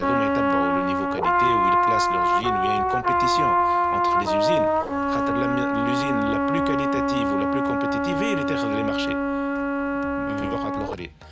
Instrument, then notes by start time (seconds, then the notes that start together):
trombone
0.00 C#4
1.24 F4
2.43 F#4
3.03 F4
4.25 D#4
4.85 C#4